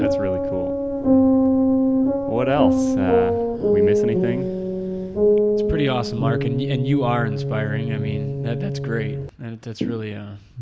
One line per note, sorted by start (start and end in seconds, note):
0.00 1.03 C#4
1.04 2.05 C4
2.05 2.57 C#4
2.57 3.08 C4
3.08 3.59 A#3
3.62 4.13 G#3
4.13 5.15 F#3
5.15 6.18 G#3
6.18 9.29 C#3